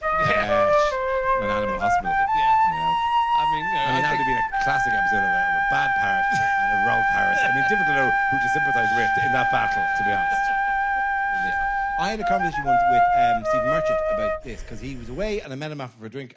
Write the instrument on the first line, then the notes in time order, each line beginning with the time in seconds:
flute
0.01 D#5
0.47 D5
0.90 C5
1.79 F5
2.04 G5
2.26 A5
2.71 A#5
3.59 A5
4.50 G5
12.20 F5
12.39 G5
12.52 G#5
12.64 F5
13.41 D#5